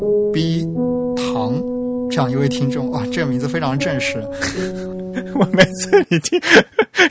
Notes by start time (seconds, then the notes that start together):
0.00 G#3
0.38 E3
0.75 B3
3.77 C#4
4.55 F#3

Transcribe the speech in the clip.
B 唐。这样一位听众，哇，这个名字非常正式。我每次你听，